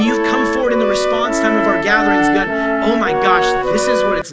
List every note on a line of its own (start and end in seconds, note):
0.00 0.64 A3
0.00 0.63 E4
0.00 0.60 A4
0.00 0.64 C#5
0.61 1.22 B3
0.61 1.25 F#4
0.61 1.22 B4
0.61 1.23 D5
1.22 1.82 C#4
1.22 1.84 E4
1.22 3.03 A4
1.22 1.83 E5
1.84 2.44 D4
1.84 2.45 D4
1.84 2.44 F#5
2.45 3.03 A3
2.45 3.05 C#4
2.45 3.04 E5
3.03 3.60 A#3
3.03 4.22 F#4
3.03 3.65 C#5
3.03 3.64 F#5
3.60 4.20 B3
3.60 4.22 B4
3.60 4.22 D5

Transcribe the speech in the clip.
you've come forward in the response time of our gatherings, gone, oh my gosh, this is what it's